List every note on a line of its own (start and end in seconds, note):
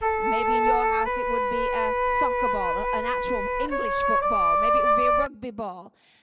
0.01 1.05 A4
1.05 3.68 B4
3.69 4.21 C#5
4.21 5.26 D5